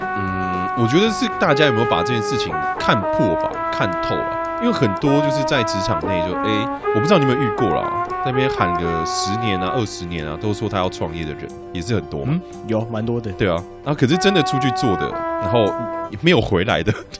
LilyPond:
\new Staff \with { instrumentName = "trombone" } { \time 4/4 \tempo 4 = 119 fis'2. gis'4~ | gis'4 fis'8 e'8 dis'4 e'4~ | e'2 dis'4 e'4 | dis'8 cis'4 gis'4. fis'8 f'8 |
fis'8 gis'8 f'8 fis'2 f'8~ | f'1~ | f'1 | fis'2 e'2 | }